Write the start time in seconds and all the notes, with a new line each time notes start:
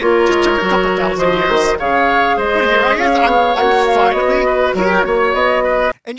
0.00 A#3 F4 A#4 C#5
0.28 G#3
0.59 F#3 F#4
1.16 F3 C5 D#5
1.48 D#3
1.79 C#3 G#4 C#5 F5
2.37 G#3 C5 D#5
2.96 C#4 C#5 F5
3.25 B3
3.54 A#3 F#4 F#5
3.86 F5
4.12 B3 D#5
4.45 B4
4.74 F#3 A#4 C#5
5.05 A#3 C#5
5.33 B3 D#5
5.63 B4